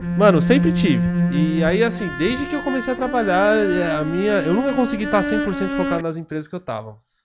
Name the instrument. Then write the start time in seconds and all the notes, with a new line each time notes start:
cello
0.00 F3
1.98 F4
3.03 D4
4.00 C#4
5.00 D4
5.49 C#4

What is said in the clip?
Mano, sempre tive. E aí, assim, desde que eu comecei a trabalhar, é, a minha. Eu nunca consegui estar 100% focado nas empresas que eu tava.